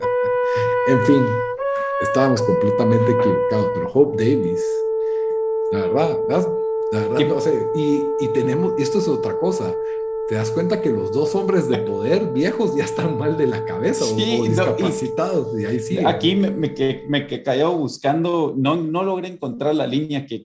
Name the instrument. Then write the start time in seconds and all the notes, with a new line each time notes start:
horn
0.00 B4
1.58 C#5
2.37 B4
3.95 A4